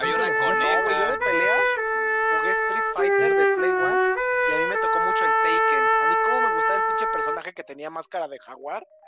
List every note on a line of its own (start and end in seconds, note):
0.01 1.20 A4
1.20 1.77 B4
1.77 2.95 A4
2.98 3.56 G4
3.56 4.16 F#4
4.16 4.74 B4
4.74 7.40 A4